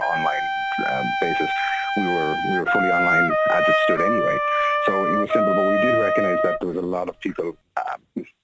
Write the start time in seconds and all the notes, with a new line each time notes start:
0.00 G5
2.65 F5
3.29 D#5
3.96 D5
5.30 D#5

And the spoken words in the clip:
online um, basis. We were we were fully online as it stood anyway, so it was simple. But we did recognise that there was a lot of people um,